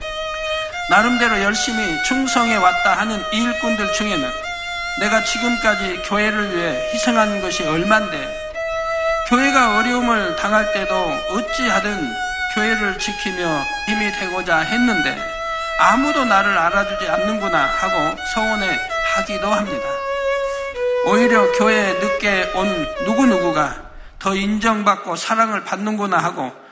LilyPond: \new Staff \with { instrumentName = "violin" } { \time 4/4 \tempo 4 = 81 dis''4 f''4 fis''4 f''4 | dis''2 f''2 | dis''2.~ dis''8 e''8~ | e''8 fis''4 dis''2 e''8 |
fis''4. gis''2 fis''8~ | fis''8 e''2 dis''4 e''8~ | e''8 fis''4 e''8 dis''8 cis''4. | b'4. cis''8 dis''4 cis''4 | }